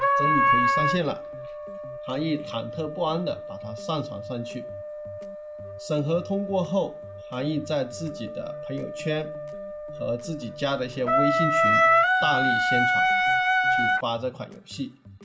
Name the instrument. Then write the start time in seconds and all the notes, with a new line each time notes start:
trumpet
0.00 C#5
0.98 D5
11.06 E5
12.03 F#5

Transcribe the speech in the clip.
终于可以上线了。韩毅忐忑不安地把它上传上去，审核通过后，韩毅在自己的朋友圈和自己加的一些微信群大力宣传，去发这款游戏。